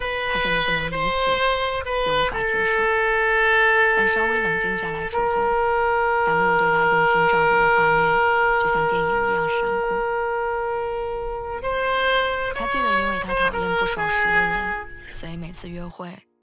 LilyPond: \new Staff \with { instrumentName = "oboe" } { \time 4/4 \tempo 4 = 129 b'2 c''2 | b'4 a'2.~ | a'2. ais'4~ | ais'1~ |
ais'1~ | ais'1~ | ais'4 c''2 cis''4~ | cis''8 c''8 ais'4 gis'2 | }